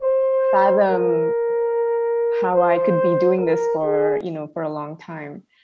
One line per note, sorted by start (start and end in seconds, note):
0.00 0.85 C5
0.88 2.53 A#4
2.53 3.37 C5
3.38 3.80 A#4
3.83 4.21 G#4